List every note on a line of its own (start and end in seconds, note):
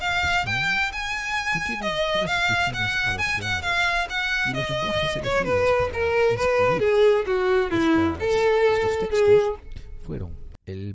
0.00 0.45 F5
0.46 0.91 G5
0.92 1.81 G#5
1.81 2.26 D#5
2.26 2.72 F5
2.73 3.18 F#5
3.18 3.40 G#5
3.41 3.62 F#5
3.62 4.07 F5
4.09 4.53 F#5
4.53 5.21 D#5
5.23 5.44 C#5
5.44 5.90 B4
5.93 6.36 A#4
6.36 6.79 B4
6.79 7.25 G#4
7.26 7.70 F#4
7.70 8.15 E4
8.19 9.10 A4
9.10 9.55 G#4